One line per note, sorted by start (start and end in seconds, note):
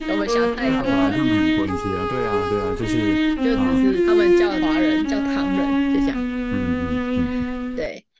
0.00 0.26 D#4
0.26 0.54 A#3
0.59 0.84 C4
0.84 1.10 C#4
1.10 1.66 D#4
1.68 2.80 G#4
2.82 3.36 D#4
3.36 3.93 C4
3.93 4.49 F4
4.49 5.04 D#4
5.04 6.13 C#4
6.13 7.81 B3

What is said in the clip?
我们想太多了，跟没有关系啊。对啊，对啊，就是就只是他们叫华人、啊、叫唐人，就这样。嗯嗯嗯，对。